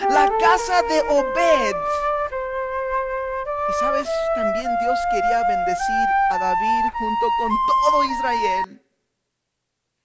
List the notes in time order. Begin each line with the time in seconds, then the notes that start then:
0.00 G4
0.29 A4
0.57 A#4
1.17 C5
1.70 D5
2.31 C5
3.45 D5
4.05 E5
4.63 F5
5.78 G5
6.32 A5
6.93 A#5
7.49 C6
8.08 A#5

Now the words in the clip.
la casa de Obed. Y sabes, también Dios quería bendecir a David junto con todo Israel.